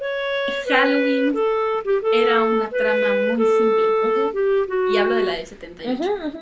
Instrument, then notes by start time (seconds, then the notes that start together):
clarinet
0.00 C#5
0.65 B4
1.33 A4
1.84 G4
2.02 A4
2.71 B4
3.37 A4
4.33 G4
4.67 F#4